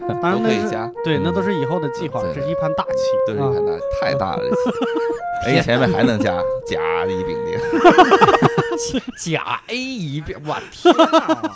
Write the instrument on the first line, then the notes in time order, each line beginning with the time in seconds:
horn
0.00 F4
0.94 A#4
2.11 C5
2.35 C#5
2.85 C5
3.31 G#4
3.77 C#5
4.29 B4
4.73 A#4
5.18 F5
5.66 A#4
6.15 C5
6.62 A#4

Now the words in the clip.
哎当然那是都可以加，对，嗯那都是以后的计划，对对这是一盘大棋。都是一啊盘大，太大了。这 A 前面还能加甲乙丙丁，甲 A 一遍，我天哪！